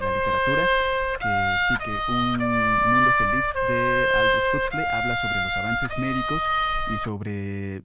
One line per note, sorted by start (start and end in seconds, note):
0.00 1.18 C5
1.20 1.79 F5
1.79 2.37 D#5
2.39 3.54 D5
3.54 4.71 C5
4.71 5.88 F5
5.89 7.07 D#5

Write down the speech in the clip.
la literatura que sí que un mundo feliz de Aldous Huxley habla sobre los avances médicos y sobre